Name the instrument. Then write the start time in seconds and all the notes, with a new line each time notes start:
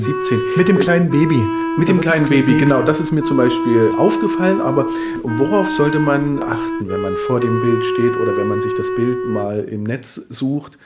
clarinet
0.00 F#4
1.06 E4
2.12 D#4
3.16 E4
5.23 D#4
6.30 E4
6.85 G#4
7.36 F#4